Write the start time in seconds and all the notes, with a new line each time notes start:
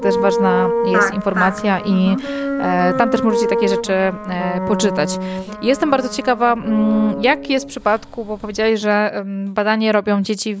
0.00 A#3
1.10 G#3
2.21 C#4
2.76 C4
3.28 A#3
3.83 G#3
4.37 F#3
5.45 G#3
6.60 C#3